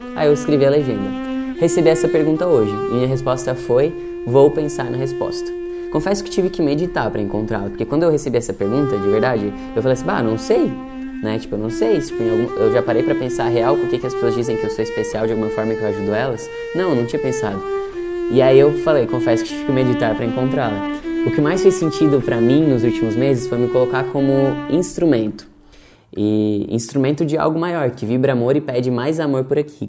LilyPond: \new Staff \with { instrumentName = "viola" } { \time 4/4 \tempo 4 = 77 b4 c'4 f'4 g'4 | f'1~ | f'2. g'4 | c'2. e'8 f'8 |
g'8 e'8 f'4 g'8 a'8 ais'8 a'8~ | a'4 ais'4 a'8 g'8 f'4~ | f'8 e'8 d'4 c'8 d'8 e'8 fis'8 | g'8 f'8 e'4 fis'4 d'4 | }